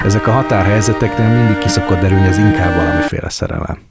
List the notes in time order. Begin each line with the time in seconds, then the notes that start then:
0.00 D#4 G4 A#4 D#5
1.01 A#3 D4 F5
2.06 D#3 D#4 G5
2.60 D4